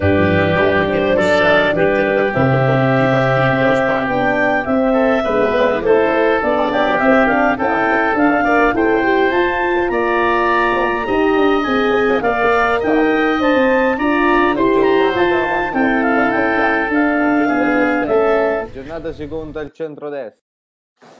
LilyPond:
<<
  \new Staff \with { instrumentName = "clarinet" } { \time 4/4 \tempo 4 = 103 b'4. c''8 d''4 b'4 | e''2. g''4 | e''2 c''4 d''4 | e''8 f''8 g''4 f''4 g''4 |
a''4 ais''2. | gis''4 f''4 g''4 a''4 | ais''4 c'''8 ais''8 a''4 g''8 f''8 | g''4 f''2 e''4 | }
  \new Staff \with { instrumentName = "oboe" } { \time 4/4 g'2 a'4 g'4~ | g'1~ | g'8 a'8 b'4 a'4. g'8~ | g'4 a'4. d''8 c''4~ |
c''4 d''2 dis''4~ | dis''4 d''4 dis''2 | d''4 c''2 a'4~ | a'2 gis'4 a'4 | }
  \new Staff \with { instrumentName = "horn" } { \time 4/4 d'1 | c'2. d'4 | c'4 b4 e'4 d'4 | c'8 d'8 e'4 d'8 ais'8 a'8 g'8 |
f'2. g'4 | gis'4 ais'2 c''4 | f'4 g'4 f'4 e'4~ | e'4 d'4 b4 cis'4 | }
  \new Staff \with { instrumentName = "tuba" } { \time 4/4 g,4 g4 fis4 g4 | c2 c'4 b4 | c'4 gis4 a4 b4 | c'4 cis'4 d'4 e'4 |
f'4 ais2 dis'8 d'8 | c'4 ais4 dis'4 d'16 c'8. | d'4 e'4 f'4 c'4 | cis'4 d'2 a4 | }
>>